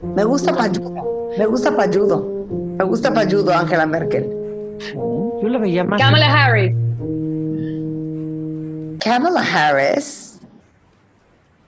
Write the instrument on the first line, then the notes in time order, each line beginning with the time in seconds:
tuba
0.02 F3
1.01 A#3
1.50 G#3
1.97 G3
2.50 F3
3.00 D#3
3.99 G#3
4.97 A#3
5.99 A#2
7.00 D#3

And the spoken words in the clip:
Me gusta para judo. Me gusta para judo. Me gusta para judo, Angela Merkel. Yo la veía más. Kamala Harris. Kamala Harris.